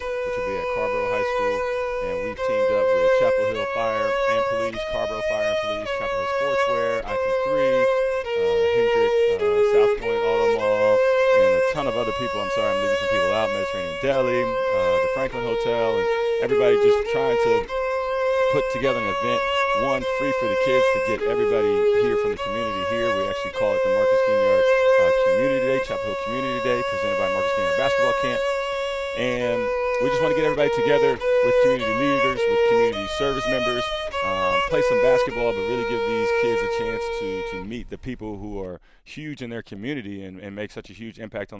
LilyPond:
\new Staff \with { instrumentName = "violin" } { \time 4/4 \tempo 4 = 51 b'2 c''4 cis''4 | dis''4 cis''4 c''4 ais'4 | gis'8 ais'8 c''4 cis''2 | c''4 ais'4 gis'8 ais'8 c''4 |
cis''4 c''4 gis'4 cis''4 | c''2 cis''2~ | cis''4 b'4 ais'8 b'8 cis''8 ais'8 | dis''4 cis''8 b'8 ais'2 | }